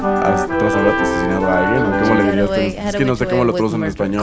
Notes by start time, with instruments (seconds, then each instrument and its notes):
0.00 bassoon G3, clarinet B3, oboe D4, flute G4
0.23 bassoon F#3
0.46 bassoon E3, clarinet E4, oboe G4, flute B4
0.70 bassoon D3
0.94 bassoon C3, flute A4
1.40 bassoon D3, clarinet D4, oboe F#4
1.87 bassoon G2, oboe G4, flute B4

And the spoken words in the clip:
as- tras haberte asesinado a alguien, How ¿o cómo le dirías? away- Es que no sé cómo lo traducen en español.